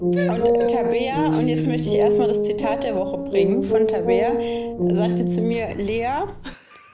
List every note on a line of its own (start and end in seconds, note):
0.00 0.37 F3
0.39 1.11 A#3
1.11 1.85 D#3
1.86 2.59 G#3
2.59 3.32 C#4
3.32 3.68 G3
3.69 4.05 A3
4.05 4.78 A#3
4.78 5.51 F3